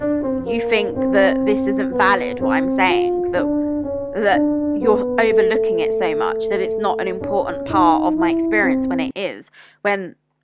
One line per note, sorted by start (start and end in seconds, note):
0.00 0.22 D4
0.22 0.45 C4
0.45 0.93 A#3
0.95 1.91 C4
1.91 2.39 B3
2.40 2.86 C4
2.86 3.34 F4
3.36 3.83 D4
3.83 4.31 C#4
4.32 4.80 D4
4.81 5.28 B3
5.28 7.20 A3
7.20 7.68 C#4
7.69 8.16 D#4
8.16 8.62 E4
8.62 9.10 C4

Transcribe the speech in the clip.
you think that this isn't valid what i'm saying that that you're overlooking it so much that it's not an important part of my experience when it is when